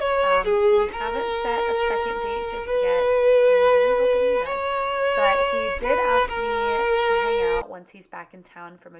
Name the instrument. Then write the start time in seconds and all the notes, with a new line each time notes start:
violin
0.00 C#5
0.44 G#4
0.92 A#4
2.66 B4
4.45 C#5
5.83 B4
6.28 A#4